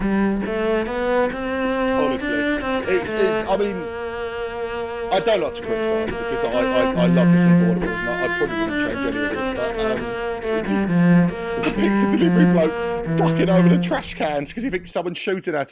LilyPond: \new Staff \with { instrumentName = "cello" } { \time 4/4 \tempo 4 = 138 g4 a4 b4 c'4~ | c'4 d'4 c'8 ais8 a4 | ais1~ | ais4 a4 ais4 c'4 |
f2 f'4. e'8 | d'8 cis'8 d'8 c'8 ais8 a8 ais4 | a8 g8 f4 ais4 g4 | f4 ais4 e4 f4 | }